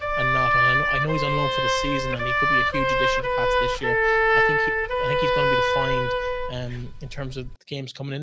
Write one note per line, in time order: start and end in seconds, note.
0.00 1.07 D5
1.07 2.16 C5
2.18 2.72 D5
2.72 3.22 C5
3.22 3.77 B4
3.82 4.89 A4
4.89 6.52 B4